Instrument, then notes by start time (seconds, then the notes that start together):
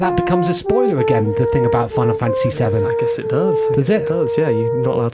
horn
0.00 F4
0.64 G4
0.96 A4
1.24 A#4
1.91 A4
2.23 C5
2.55 A#4
3.20 A4
3.85 A#4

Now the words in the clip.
that becomes a spoiler again? The thing about Final Fantasy Seven. I guess it does. I Does guess it? does. Yeah, you're not allowed